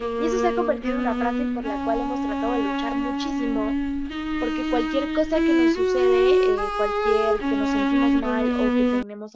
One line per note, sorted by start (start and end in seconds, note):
0.00 0.82 A#3
0.84 1.63 B3
1.63 4.09 C#4
4.10 5.33 D#4
5.35 5.75 E4
5.75 6.57 F#4
6.57 7.39 G#4
7.40 8.22 C#4
8.22 9.03 B3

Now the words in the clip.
Y eso se ha convertido en una frase por la cual hemos tratado de luchar muchísimo porque cualquier cosa que nos sucede, eh, cualquier que nos sentimos mal o que tenemos